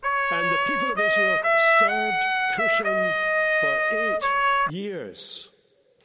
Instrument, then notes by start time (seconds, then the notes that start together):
trumpet
0.03 C#5
0.96 D#5
1.43 E5
1.88 F#5
2.58 E5
2.84 D#5
4.21 C#5